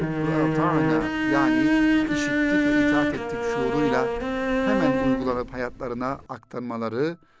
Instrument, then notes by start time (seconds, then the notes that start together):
cello
0.00 D#3
1.01 D#4
2.07 D4
3.15 A#3
4.21 C4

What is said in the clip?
ve ata'na yani işittik ve itaat ettik şuuruyla hemen uygulanıp hayatlarına aktarmaları